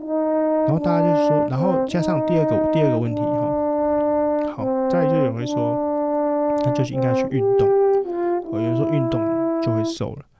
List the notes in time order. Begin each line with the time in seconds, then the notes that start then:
0.00 D#4
0.74 D4
1.52 C4
1.88 D#4
3.05 D4
4.56 C4
5.38 D4
6.91 C4
7.30 G4
8.04 F4
8.44 E4